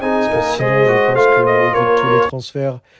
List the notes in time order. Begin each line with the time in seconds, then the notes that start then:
0.00 C4 D#4 G#4 G#5
0.29 A#3 A#4
0.58 G#3 G#4 C5 D#5
0.87 F#4
1.13 A3 F4 F5
1.45 D#5
1.72 A#3 A#4 C#5